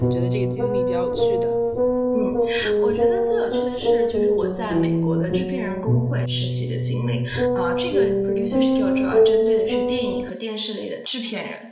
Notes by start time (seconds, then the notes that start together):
0.00 B2
0.58 B3
1.17 A#3
1.76 B3
2.34 A#3
2.63 G#3
2.97 A#3
3.51 B3
3.84 A#3
4.13 G#3
4.40 F#3
4.69 E3
5.31 F#3
5.86 B2
7.37 B3
7.91 G3
8.51 C4
9.11 A3
9.68 B3